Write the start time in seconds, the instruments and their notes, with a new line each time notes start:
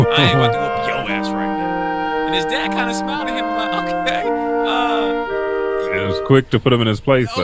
0.00 bassoon A#3, clarinet A#4, oboe D5, flute F5
0.53 bassoon G#3, oboe C5
1.03 bassoon G3, clarinet D#4, oboe A#4, flute G5
1.57 bassoon F3
2.09 bassoon D#3
2.64 bassoon G3
3.16 bassoon G#3, oboe C5, flute F5
3.70 bassoon F3
4.21 bassoon A#3, clarinet D4, oboe A#4
5.26 bassoon D#3, clarinet G4, flute D#5